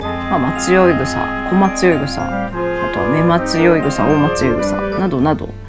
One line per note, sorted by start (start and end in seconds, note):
0.00 2.29 G#3
0.00 2.51 C4
0.00 2.30 G#4
0.00 2.09 D#5
2.09 2.50 F5
2.29 2.50 G3
2.29 2.50 G4
2.51 2.92 F3
2.51 3.35 F4
2.51 3.36 G#4
2.51 2.92 C5
2.92 3.34 B3
2.92 3.34 D5
3.34 3.56 C4
3.34 3.56 D#4
3.34 3.77 G4
3.34 4.18 D#5
3.56 3.75 A#3
3.56 3.76 D4
3.75 3.96 G#3
3.75 3.96 C4
3.75 4.58 C5
3.96 4.17 G3
3.96 4.17 D#4
4.17 4.38 F3
4.17 4.38 G#4
4.17 5.01 D5
4.38 4.58 D3
4.38 4.58 F4
4.58 5.00 G3
4.58 4.78 D4
4.58 4.99 B4
4.78 4.99 G4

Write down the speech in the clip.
まあ、松酔い草、小松酔い草、あとは目松酔い草、大松酔い草などなど、